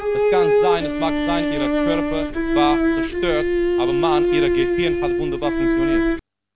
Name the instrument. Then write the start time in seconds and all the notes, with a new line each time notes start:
viola
0.00 G#4
0.79 D4
2.33 E4
3.11 F4
5.42 E4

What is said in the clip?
Es kann sein, es mag sein, ihr Körper war zerstört, aber Mann, ihr Gehirn hat wunderbar funktioniert.